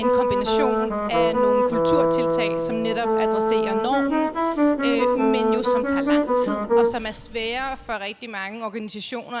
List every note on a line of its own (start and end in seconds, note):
0.00 0.43 B3
0.45 0.88 A3
0.89 1.10 G#3
1.11 1.32 E3
1.32 1.69 B3
1.69 2.99 E3
3.02 3.88 A3
3.90 4.09 C#4
4.09 4.31 D#4
4.34 4.56 E4
4.56 4.77 D4
4.77 4.97 C#4
4.97 5.17 B3
5.17 5.60 A3
5.63 5.82 B3
5.82 6.04 C#4
6.05 6.26 D4
6.26 6.45 B3
6.45 6.67 G#3
6.68 6.90 A#3